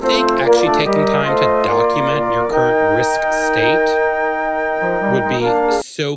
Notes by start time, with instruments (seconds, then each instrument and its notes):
0.00 bassoon A3, trombone C4, horn F4, flute C5
0.43 bassoon A#3, trombone A#3, flute D5
0.65 bassoon A3, trombone D4
0.84 bassoon G3, trombone G4, horn A#4, flute D#5
1.24 bassoon A3, trombone F4, horn C5
1.68 bassoon A#3, horn A#4, flute D5
2.13 bassoon A#2
2.49 bassoon D#3, trombone D#4, flute G5
4.81 bassoon F3
5.00 bassoon G3
5.24 bassoon G#3
5.39 bassoon A#3, trombone D4, flute F5
5.66 horn G#4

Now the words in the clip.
think actually taking time to document your current risk state would be so